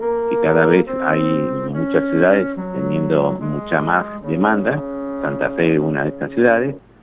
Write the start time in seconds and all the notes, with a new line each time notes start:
0.00 A#3
0.86 C4
1.72 C#4
2.56 F#3
3.39 G#3
4.21 C#3